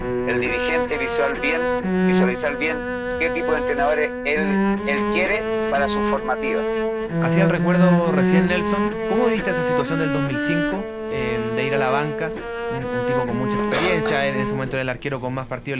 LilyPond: \new Staff \with { instrumentName = "cello" } { \time 4/4 \tempo 4 = 131 b,4 b4 ais4 b4 | fis4 b2.~ | b4. g4 gis4 a8~ | a8 gis4 a2 e8~ |
e8 f4 fis4 gis4 a8~ | a8 b4 cis'4 d'4 a8~ | a2. ais4 | b4 gis4 a4 gis4 | }